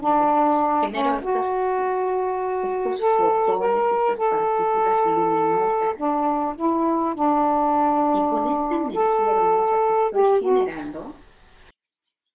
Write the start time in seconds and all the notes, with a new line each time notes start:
0.00 D4
0.90 C#4
1.21 F#4
2.98 A4
3.57 A#4
4.16 A4
5.96 D4
6.56 E4
7.14 D4
8.93 A4
10.11 G4
10.40 F#4